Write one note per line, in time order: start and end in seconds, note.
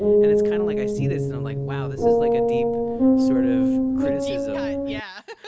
0.00 0.97 G#3
0.97 1.97 C#3
2.01 2.99 A#3
2.99 3.99 C4
3.99 4.99 C#4